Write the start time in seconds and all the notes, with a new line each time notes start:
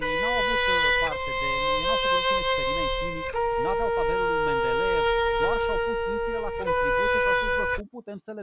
0.01 B4
1.10 C5
3.33 A#4
6.65 B4